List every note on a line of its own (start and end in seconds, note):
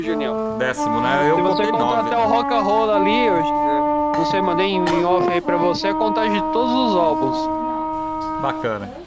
0.00 0.72 A3
0.73 2.17 D4
2.18 2.89 C#4
2.89 4.70 D4
4.70 5.04 D#4
5.04 5.40 F4
5.42 5.77 D4
5.77 8.66 D#4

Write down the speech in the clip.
Juninho? Décimo, né? Eu Se você contar até né? o rock and roll ali, eu, não sei, mandei em off aí pra você a contagem de todos os álbuns. Bacana.